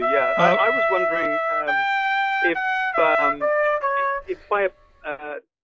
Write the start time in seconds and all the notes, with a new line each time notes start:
0.00 E5
1.66 G5
2.54 F#5
2.93 E5
3.40 D5
3.81 C#5